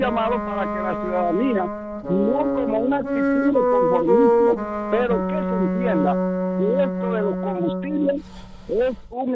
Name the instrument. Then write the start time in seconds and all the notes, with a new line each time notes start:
bassoon
0.00 G#3
2.02 C#3
3.02 C#4
3.52 B3
4.06 A#3
4.55 G#3
5.08 F#3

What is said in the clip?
llamado para que la ciudadanía, no como una actitud de conformismo, pero que se entienda que esto de los combustibles es un